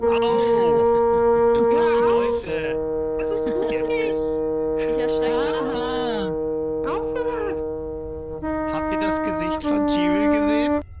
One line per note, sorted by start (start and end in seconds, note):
0.00 2.40 A#3
2.45 8.41 D#3
8.41 9.61 D#4
9.62 10.82 D4